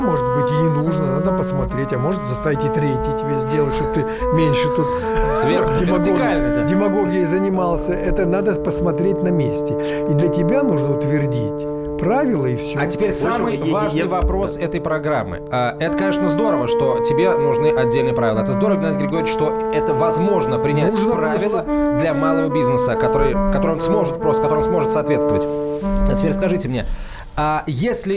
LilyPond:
\new Staff \with { instrumentName = "bassoon" } { \time 4/4 \tempo 4 = 72 b4 fis4 gis4 a4~ | a4 b4 a4 d'4~ | d'4 d2.~ | d1~ |
d2. d'4 | ais2 g4 a4~ | a2 d'8 cis'8 b8 a8 | g8 e8 a4 d4 g4 | }